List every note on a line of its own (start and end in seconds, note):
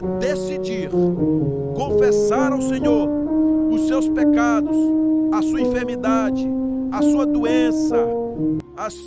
0.01 0.91 F#3
0.91 1.15 F3
1.17 1.38 D#3
1.38 1.85 C#3
1.88 2.34 G#3
2.34 2.80 C4
2.81 3.25 D4
3.25 4.18 D#4
4.18 4.65 D4
4.65 5.58 D#4
5.58 6.04 B3
6.04 6.97 C4
6.97 7.43 D4
7.45 7.90 D#4
7.90 8.35 A#3
8.35 8.59 D#3